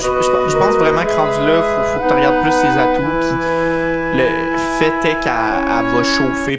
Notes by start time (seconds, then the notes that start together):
0.00 B3 F#4 B4 D#5
0.52 A#3
0.98 G#3 G#4 E5
1.98 B3 D#4 F#5
3.00 E3 E4 G#5
4.50 E4
5.49 C#4 C#5